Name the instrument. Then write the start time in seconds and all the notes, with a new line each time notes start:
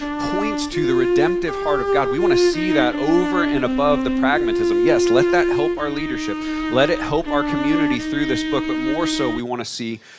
viola
0.00 D4
0.72 F4
1.47 G4
2.18 F4
2.53 D#4
2.91 D4
3.63 C4
4.32 F4
5.76 D#4
7.25 D4
7.97 D#4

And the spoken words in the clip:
points to the redemptive heart of God. We want to see that over and above the pragmatism. Yes, let that help our leadership. Let it help our community through this book, but more so, we want to see